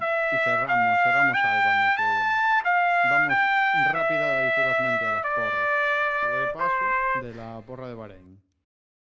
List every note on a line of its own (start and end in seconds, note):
0.00 0.66 E5
0.68 1.33 F5
1.33 1.97 G5
1.97 2.63 A5
2.64 3.29 F5
3.29 3.94 G5
3.94 5.23 E5
5.23 6.55 D5
6.59 7.25 C5